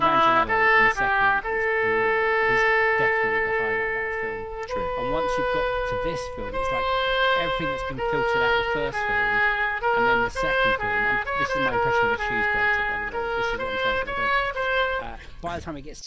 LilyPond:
\new Staff \with { instrumentName = "oboe" } { \time 4/4 \tempo 4 = 128 e'4 a'4 g'4 a'4~ | a'1~ | a'2 b'2~ | b'2 c''2~ |
c''4 ais'2 gis'4~ | gis'4 ais'4 c''4 gis'4 | cis''8 c''8 ais'4 gis'2 | ais'4 c''4 cis''4 c''4 | }